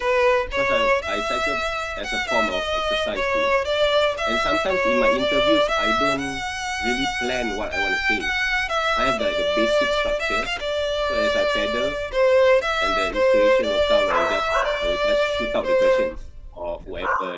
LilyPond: \new Staff \with { instrumentName = "violin" } { \time 4/4 \tempo 4 = 119 b'4 cis''4 e''2 | fis''8 e''8 dis''4~ dis''16 cis''4 d''8.~ | d''16 e''4 cis''4 d''4 e''8.~ | e''16 fis''2. g''8.~ |
g''16 fis''4 e''4 d''4.~ d''16~ | d''16 e''8 f''16 d''2. | c''4 e''4 c''4 d''4 | e''4 d''2 c''4 | }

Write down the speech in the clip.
Because I, I cycle as a form of exercise too. And sometimes in my interviews, I don't really plan what I want to say. I have like the basic structure. So as I pedal, and the inspiration will come and just I will just shoot out the questions of whoever